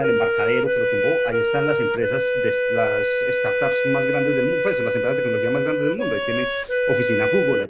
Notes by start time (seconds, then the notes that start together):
0.00 A#4
0.65 B4
1.31 A#4
1.99 B4
5.98 C#5
6.68 B4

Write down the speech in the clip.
del embarcadero que lo tumbó, ahí están las empresas, de, las startups más grandes del mundo, pues las empresas de tecnología más grandes del mundo. Ahí tiene oficina Google, ahí